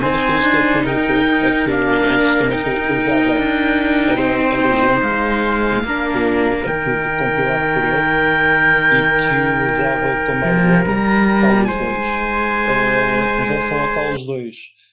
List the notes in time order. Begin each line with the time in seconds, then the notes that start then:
0.00 C4 D#4 C5 G#5
0.42 D4
0.84 D#4 A#4 G5
1.68 A#3 D4 F5
2.49 D#4 G5
3.37 D4
4.16 C4 C5
5.01 G#3 F5
5.83 A#3 D4 A#4
6.64 D#3 D#4 G5
10.43 F3
10.85 G3 A#5
11.64 G#3 C5 G#5